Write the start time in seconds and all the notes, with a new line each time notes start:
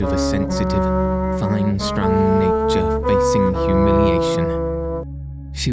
0.00 C#3
0.47 F#3
1.79 G#3
1.99 A3
3.02 B3
3.52 E3